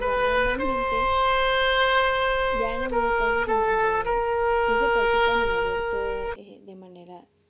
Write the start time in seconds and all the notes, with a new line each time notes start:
0.00 B4
0.58 C5
2.91 A#4
3.46 A4
4.04 A#4